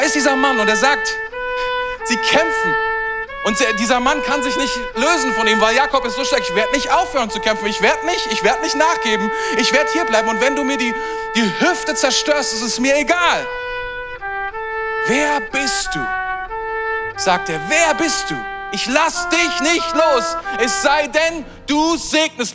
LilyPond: \new Staff \with { instrumentName = "oboe" } { \time 4/4 \tempo 4 = 91 a'2 b'4 a'4~ | a'4 cis''4 b'4. a'8~ | a'4 b'2 a'4~ | a'1~ |
a'1 | b'4. g'8 a'4. g'8 | fis'4 a'4 g'2~ | g'4 f'4 e'4 g'4 | }